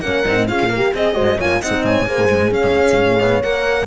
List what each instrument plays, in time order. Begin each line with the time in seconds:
0.00 cello A#3, horn C#4 A#4, violin F#5
0.26 cello C4, horn D#4
0.47 cello C#4, horn F4 G#4, violin F5
0.69 cello A#3, horn A#4
0.75 horn G4
0.94 cello C4, horn G#4 D#5, violin D#5
1.13 cello G#3, horn F#4 C5
1.36 cello A#3, horn F4 C#5, violin G#5
1.61 cello C4, horn D#4 D#5, violin F#5
1.85 horn C#5, violin G#5
2.06 cello A#3, horn G#4 C5
2.29 cello G#3
2.50 cello C#4, horn C#5, violin F5
3.20 cello B3
3.42 cello A#3, horn A#4, violin F#5